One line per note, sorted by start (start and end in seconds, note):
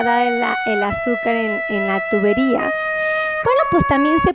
0.00 0.86 F#5
0.88 2.58 E5
2.58 3.43 D#5
3.44 4.29 C#5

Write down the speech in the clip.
a dar el, azúcar en, la tubería. Bueno, pues también se